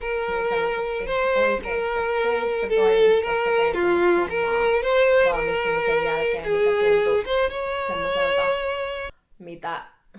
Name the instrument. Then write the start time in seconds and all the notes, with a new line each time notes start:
violin
0.00 A#4
1.06 C5
1.63 A#4
2.69 A4
3.22 A#4
3.74 F4
4.29 A#4
4.82 C5
5.32 A#4
6.44 G#4
7.25 C5
7.50 C#5